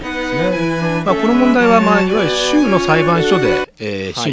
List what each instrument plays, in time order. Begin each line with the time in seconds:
0.00 cello B3, viola D#4, violin B4 F#5
0.51 cello E3, viola E4, violin G#5
0.80 viola D4
1.05 cello A3, viola C#4, violin A4 E5
1.31 cello G#3, violin B4
1.59 cello F#3, viola F#4, violin C#5 A5
2.08 cello B3, violin D5 G#5
2.63 cello C#4, viola F4, violin C#5
2.88 cello D4
3.12 viola F#4, violin A4 F#5
3.43 violin B4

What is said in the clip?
そうですね、まあ、この問題は、まあ、いわゆる州の裁判所で、えーはい。